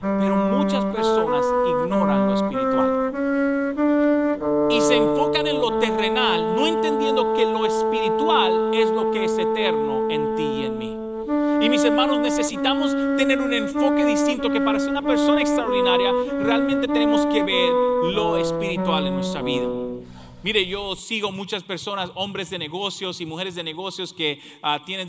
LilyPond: \new Staff \with { instrumentName = "bassoon" } { \time 4/4 \tempo 4 = 96 g4. a8 b4 g4 | c'4 cis'4 d'4 d4~ | d4 a2.~ | a1~ |
a2 d'2 | cis'2 d'4 cis'4 | d'4 b4 cis'4 d'4 | b4 e4 fis4 b,4 | }